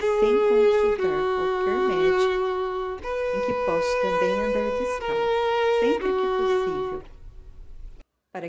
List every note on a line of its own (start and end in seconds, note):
0.00 0.99 G#4
0.99 2.99 F#4
3.03 5.00 B4
5.00 6.00 A#4
6.00 7.00 F#4